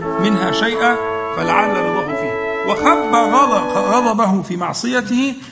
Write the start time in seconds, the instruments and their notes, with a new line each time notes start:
0.00 tuba A3, trombone C#4, horn E4, trumpet A4
0.69 trombone E4, horn A4, trumpet C#5
1.37 tuba B3, trombone D4, horn G#4, trumpet D5
2.06 tuba C#4, trombone E4, horn A4, trumpet E5
2.76 trombone D4, tuba D4, trumpet F#5
3.43 tuba B3, horn B4, trumpet G#5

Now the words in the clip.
منها شيئا فلعل رضاه فيه. وخب غضب غضبه في معصيته